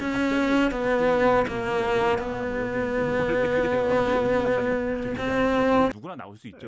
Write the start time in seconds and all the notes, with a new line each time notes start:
0.00 C#4
0.71 B3
1.47 A#3
2.18 B3
5.17 C4